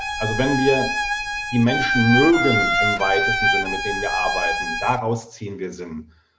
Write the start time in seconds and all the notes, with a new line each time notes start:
0.00 G#5
1.67 G5
2.32 F5
2.99 G5
3.64 G#5